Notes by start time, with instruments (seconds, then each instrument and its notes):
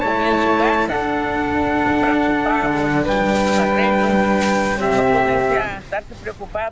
0.00 cello A3 E4, flute C#5, trumpet A5
0.87 cello D4, flute A4, trumpet F#5
2.63 cello D3
3.04 cello G3, flute B4, trumpet G5
4.76 cello C3 C4, flute G4, trumpet E5